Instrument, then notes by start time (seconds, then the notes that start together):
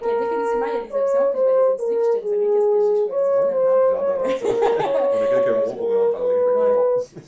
horn
0.01 A#4
0.90 C#5
1.34 C5
1.78 A#4
2.21 G#4
3.09 C#5
3.52 C5
3.95 C#5
4.16 C5
4.40 A#4
4.82 C#5
5.76 A#4
6.16 B4